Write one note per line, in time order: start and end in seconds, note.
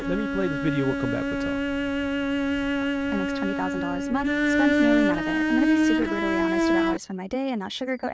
0.00 4.25 C#4
4.25 5.14 D4
5.14 6.03 D#4
6.04 6.94 E4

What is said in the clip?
Let me play this video. We'll come back with talk and makes $20,000 a month, spends nearly none of it. I'm gonna be super brutally honest about how I spend my day and not sugarcoat